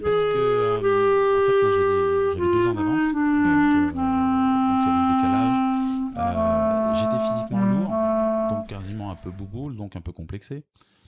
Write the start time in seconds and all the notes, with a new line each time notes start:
0.00 G#4
0.80 G4
2.36 F4
2.73 D#4
3.12 D4
3.93 C4
6.12 A#3
6.32 A3
7.47 G3
7.86 A3